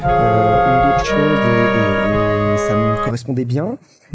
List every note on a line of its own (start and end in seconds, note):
0.00 1.05 F3
0.00 1.04 G#4
0.00 1.03 F5
0.07 3.11 C#5
1.04 2.10 G3
1.04 2.07 A#4
1.04 3.11 D#5
2.09 3.11 G#3
2.09 3.11 G#4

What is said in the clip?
euh, ou d'autres choses, et, et, et ça me correspondait bien.